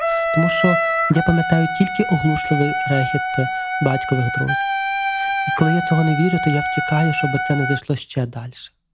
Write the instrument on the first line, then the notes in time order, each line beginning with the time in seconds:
trumpet
0.00 E5
1.14 F#5
4.47 G5
5.59 F#5